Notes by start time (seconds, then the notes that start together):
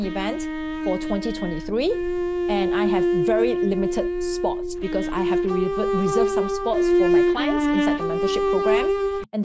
0.03 D#4
1.88 F4
4.82 D#4
5.15 F4
5.48 G4
6.73 F4
7.37 D4
7.98 G4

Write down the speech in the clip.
event for 2023. And I have very limited spots because I have to re- reserve some spots for my clients inside the mentorship program. And